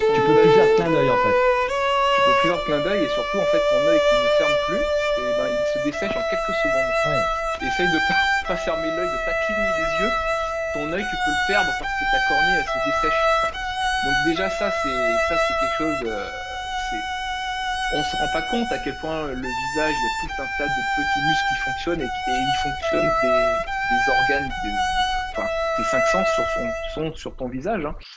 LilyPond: \new Staff \with { instrumentName = "violin" } { \time 4/4 \tempo 4 = 71 a'4 b'4 cis''4 d''4~ | d''2. e''4~ | e''4 g''4 e''2~ | e''4 fis''4 g''4 e''4 |
fis''4 e''2 fis''4~ | fis''2. a''4 | g''2 fis''4 e''4 | g''4 fis''4 e''2 | }